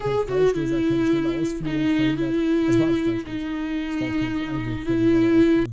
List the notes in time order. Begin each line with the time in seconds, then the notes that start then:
0.00 G#4
0.28 F#4
0.54 E4
1.66 D#4
2.16 E4
3.26 D#4
4.86 E4